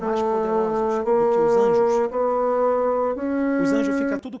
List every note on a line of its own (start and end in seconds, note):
0.00 1.04 A3
1.04 2.09 A#3
2.10 3.15 B3
3.15 4.19 C#4